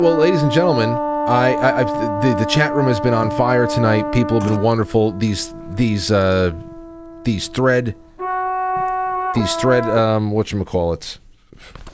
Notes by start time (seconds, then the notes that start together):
0.00 D4
4.68 E4
8.18 F#4
9.37 E4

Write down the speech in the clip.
Well, ladies and gentlemen, I, I I've, the the chat room has been on fire tonight. People have been wonderful. These these uh these thread these thread um what you call it.